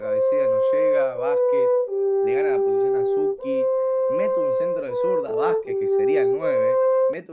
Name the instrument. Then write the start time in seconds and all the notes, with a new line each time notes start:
horn
0.00 C5
1.15 B4
1.87 G4
3.38 C5
4.87 B4
5.25 A4
5.65 G4
6.40 C5